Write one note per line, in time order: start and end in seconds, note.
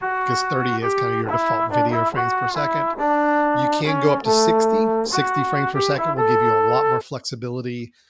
0.01 0.82 F#4
0.82 1.25 G4
1.29 1.70 E4
1.70 1.91 D4
1.91 2.12 E4
2.15 2.55 F#4
2.55 2.97 E4
2.99 3.84 D4
3.85 4.23 C#4
4.23 5.08 A3
5.12 5.74 F#4
5.74 5.96 G4
5.97 6.17 E4
6.17 7.01 A4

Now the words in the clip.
because 30 is kind of your default video frames per second. You can go up to 60. 60 frames per second will give you a lot more flexibility